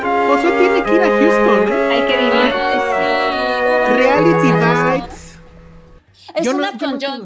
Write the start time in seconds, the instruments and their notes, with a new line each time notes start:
0.00 cello C#4, trombone F4, horn G#4, trumpet F5
0.44 trombone G4, horn A#4
0.84 cello G#3, trombone G#4, horn C5, trumpet D#5
1.66 cello C#4, horn C#5, trumpet E5
2.09 cello B3
2.50 cello A#3, trombone F#4, trumpet F#5
2.91 trumpet E5
3.32 cello B3, horn B4, trumpet D#5
4.13 cello E3, trombone G#4, trumpet C#5
4.53 trumpet D#5
4.77 trumpet C#5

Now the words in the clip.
Josué tiene que ir a Houston, ¿eh? Hay que vivir. Ay, sí. Hugo, ¿nos Reality? Bites. Es Yo no- una yo con no John.